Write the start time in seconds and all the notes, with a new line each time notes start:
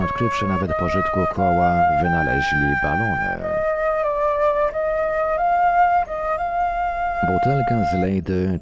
0.00 C#5
0.66 D#5
1.37 F5
2.03 G5
3.40 D#5
4.03 D5
4.72 D#5
5.37 F5
6.06 D#5
6.37 F5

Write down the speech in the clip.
odkrywszy nawet pożytku koła, wynaleźli balony. Butelka z Lejdy